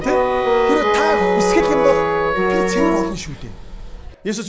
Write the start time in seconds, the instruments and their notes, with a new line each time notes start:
0.00 bassoon B3, saxophone F#4, viola B4, oboe D#5
0.44 bassoon A#3
0.80 bassoon G#3, saxophone G#4
1.18 bassoon F#3
1.58 bassoon E3, oboe C#5
2.32 bassoon F#3, saxophone F#4, viola A#4
2.74 saxophone E4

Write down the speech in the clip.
те. Хэрэв та хүсгэл юм бол би цэвэр олон шүү дээ. Есүс